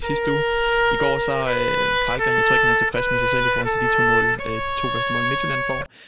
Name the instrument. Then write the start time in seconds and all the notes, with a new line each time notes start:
oboe
0.02 A#4
1.46 B4
2.18 A4
2.94 B4
3.64 A4
4.38 C#5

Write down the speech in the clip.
sidste uge. I går så øh, Karlgren, jeg tror ikke, han er tilfreds med sig selv i forhold til de to mål, øh, de to første mål, Midtjylland får.